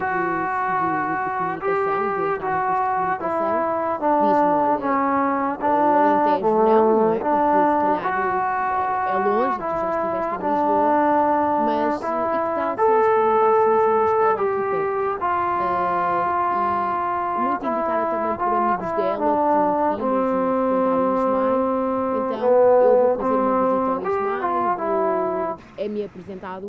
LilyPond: \new Staff \with { instrumentName = "trombone" } { \time 4/4 \tempo 4 = 75 fis'2 g'4 fis'4 | e'4 d'4 cis'4 d'4 | a4 d'4 fis'2 | e'4 d'2 e'4 |
a'2 g'4 f'4~ | f'2 e'4 f'8 e'8 | d'4 c'2. | b4 c'4 g'8 f'8 e'4 | }